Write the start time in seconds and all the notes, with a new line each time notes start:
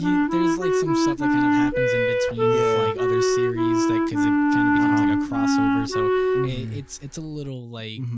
0.00 D4
0.27 E4
0.58 F#4
0.84 E4
1.17 D4
1.72 B4
2.36 A4
2.94 F#4
3.53 E4
4.10 D4
5.28 C#4
5.89 F#4